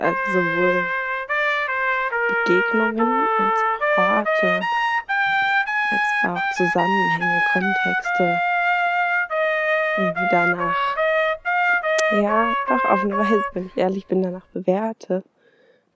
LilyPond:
\new Staff \with { instrumentName = "trumpet" } { \time 4/4 \tempo 4 = 142 c''2. d''4 | c''4 ais'2 a'4~ | a'4 d''4 dis''4 ais''4 | g''4. gis''4. g''8 gis''8 |
ais''4 gis''4 fis''4 f''4~ | f''2 dis''2 | f''4 cis''4 dis''4 f''4 | dis''4 cis''4 c''4 cis''4 | }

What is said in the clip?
Also sowohl Begegnungen als auch Orte, als auch Zusammenhänge, Kontexte. Irgendwie danach, ja, doch auf eine Weise, wenn ich ehrlich bin, danach bewerte